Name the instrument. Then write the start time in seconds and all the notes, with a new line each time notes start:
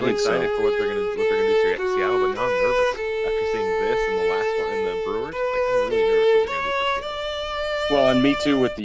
violin
0.00 G#4
1.17 A4
1.78 F#4
2.36 B4
2.96 A4
5.32 B4
5.90 A4
6.47 C#5
7.01 D5